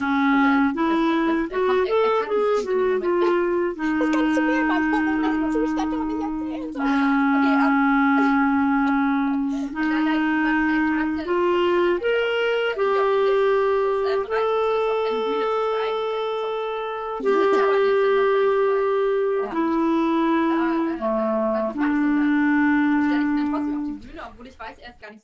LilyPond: \new Staff \with { instrumentName = "clarinet" } { \time 4/4 \tempo 4 = 80 cis'4 e'4 fis'8 a'8 gis'8 fis'8 | f'4 dis'2.~ | dis'4 cis'2.~ | cis'4 dis'2 f'4 |
ais'4 g'2 a'4~ | a'2. g'4~ | g'2 e'2 | a4 d'2. | }